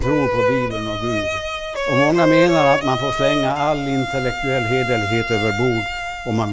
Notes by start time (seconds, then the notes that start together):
0.02 B4
0.70 D#5
1.75 C#5
2.14 C5
2.47 C#5
2.80 D#5
3.55 F5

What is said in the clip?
tror på Bibeln och Gud. Och många menar att man får slänga all intellektuell hederlighet över bord om man